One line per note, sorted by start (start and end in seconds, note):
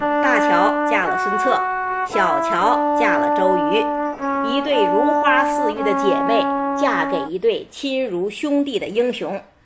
0.00 1.03 D4
1.05 2.10 F#4
2.12 2.60 E4
2.60 4.17 D4
4.17 4.70 C#4
4.70 5.75 D4
5.75 7.29 C#4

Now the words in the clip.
大乔嫁了孙策，小乔嫁了周瑜，一对如花似玉的姐妹嫁给一对亲如兄弟的英雄。